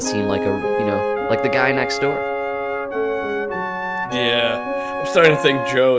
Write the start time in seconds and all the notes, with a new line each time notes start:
0.00 C4 D#4 G#4 G#5
0.60 G#3 G#4 C5
1.15 C#4 C#5 F5
2.90 A3 C#4 F#5
3.22 G#3
3.48 F#3 F#4 A5
4.08 B3 D5 G#5
4.63 C#4 C#5
5.22 F4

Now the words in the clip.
seem like a you know like the guy next door. Yeah, I'm starting to think Joe